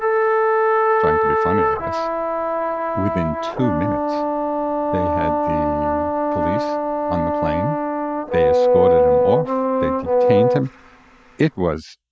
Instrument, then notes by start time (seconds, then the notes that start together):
trombone
0.00 A4
1.79 E4
3.57 D4
8.27 B3
9.44 C4
10.03 B3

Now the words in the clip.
trying to be funny, I guess. Within two minutes, they had the police on the plane. They escorted him off. They detained him it was